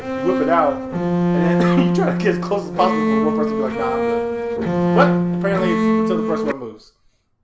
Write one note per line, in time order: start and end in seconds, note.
0.00 0.92 C4
0.93 2.77 F3
2.79 3.71 A3
3.71 4.64 A#3
4.64 5.57 F3
5.57 6.50 A3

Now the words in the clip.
you whip it out and then you try to get as close as possible for one person to be like, nah, I'm good. But apparently, it's until the first one moves.